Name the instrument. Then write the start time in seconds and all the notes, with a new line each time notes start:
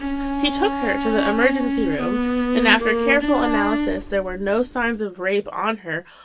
viola
0.00 C#4
1.98 B3
2.79 A#3
3.20 D4